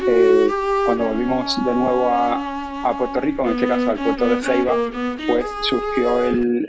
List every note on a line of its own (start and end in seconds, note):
0.00 0.49 F#4
0.49 0.97 G4
0.97 3.43 C#4
3.44 3.93 B3
3.97 4.18 C#4
4.18 4.42 B3
4.43 4.67 C#4
4.67 4.91 A#3
4.93 5.17 B3
5.18 5.40 D#4
5.40 6.38 G#4